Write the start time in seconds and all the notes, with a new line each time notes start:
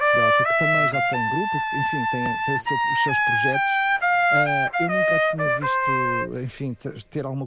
0.00 D5
0.45 E5
0.93 F5
1.13 A5
2.65 A#5
3.08 G#5
3.53 G5
4.01 F5
4.46 G5
4.73 F5
4.88 D#5
5.38 D5
5.62 C5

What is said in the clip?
filhota, que também já tem um grupo e que, enfim, tem, tem seu, os seus projetos. Uh, eu nunca a tinha visto, enfim, ter alguma